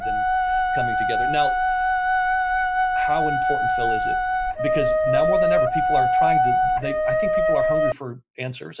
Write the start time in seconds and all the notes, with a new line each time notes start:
0.00 F#5
4.55 D#5
5.66 F#5
6.81 D#5